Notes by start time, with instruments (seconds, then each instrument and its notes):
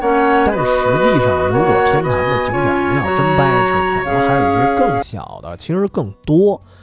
0.00 bassoon A#3, clarinet C#4, oboe C#5, flute F#5
0.50 bassoon B3, clarinet F#4, oboe B4, flute D#5
1.50 bassoon A#3, oboe C#5, flute F#5
2.02 bassoon B3, oboe D#5, flute G#5
2.50 bassoon C#4, clarinet F4, oboe C#5
3.03 bassoon F#3, clarinet F#4, flute A#5
4.04 bassoon C#4, clarinet G#4, flute F5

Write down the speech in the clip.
但实际上，如果天坛的景点您要真掰扯，可能还有一些更小的，其实更多。